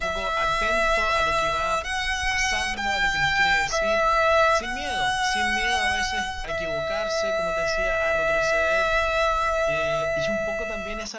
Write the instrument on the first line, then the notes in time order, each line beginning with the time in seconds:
violin
0.00 E5
1.83 F#5
2.77 G5
3.71 E5
4.62 F#5
6.47 E5